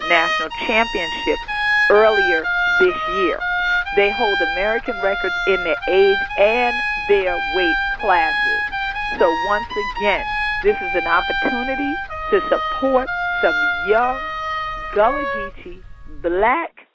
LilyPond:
\new Staff \with { instrumentName = "oboe" } { \time 4/4 \tempo 4 = 124 dis''4 ais''2 gis''4 | g''4 f''4 dis''4 f''4 | g''2 f''2 | g''4 gis''2 g''4~ |
g''8 gis''4. g''8 gis''8 ais''4 | b''8 ais''8 gis''4 g''2~ | g''4 dis''2 f''4~ | f''4 dis''2 cis''4 | }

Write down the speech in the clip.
National Championships earlier this year. They hold American records in their age and their weight classes. So, once again, this is an opportunity to support some young Gullah Geechee black